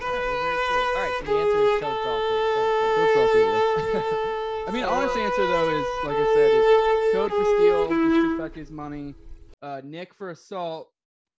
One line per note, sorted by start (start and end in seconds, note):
0.00 1.21 B4
1.26 1.82 G#4
1.82 4.85 A4
4.88 6.07 B4
6.07 7.29 A4
7.29 7.88 G#4
7.88 8.49 E4